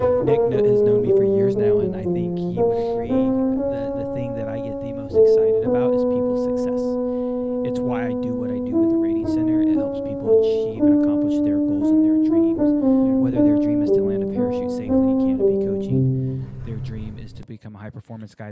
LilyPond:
\new Staff \with { instrumentName = "tuba" } { \time 4/4 \tempo 4 = 117 b8 ais8 gis4 g4 gis8 fis8 | f4 ais4 c'4 cis'4~ | cis'2 a4 b4~ | b1~ |
b4 e'4 dis'4 cis'4 | a4 d'2 dis'4 | e'8 d'8 c'4 d'4 g4 | b4 c'4 g4 c4 | }